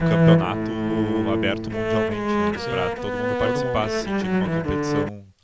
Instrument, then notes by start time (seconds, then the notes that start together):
cello
0.00 E3
0.43 A2
1.72 A3
2.12 G#3
2.55 A#3
2.96 B3
3.84 A3
4.05 G3
4.24 F#3
4.46 E3
4.64 D3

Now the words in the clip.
campeonato aberto mundialmente, né? Para todo mundo todo participar, mundo. se sentindo uma competição